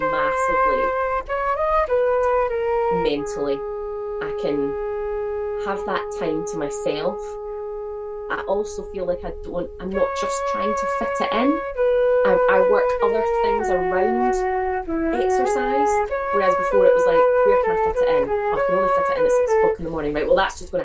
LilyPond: \new Staff \with { instrumentName = "flute" } { \time 4/4 \tempo 4 = 97 c''2 cis''8 dis''8 b'4 | ais'4 gis'2.~ | gis'1~ | gis'1 |
cis''2. b'4~ | b'4 ais'4 fis'2 | e'8 fis'8 gis'4 cis''4 b'4~ | b'8 a'8 b'8 gis'8 cis''4 b'8 a'8 | }